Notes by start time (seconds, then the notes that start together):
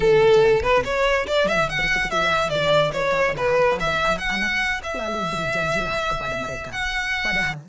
0.00 A4
0.62 B4
0.84 C#5
1.27 D5
1.48 E5
1.69 F#5
2.10 E5
2.49 D5
2.92 C#5
3.37 B4
3.80 E5
4.18 F#5
4.83 E5
6.71 F#5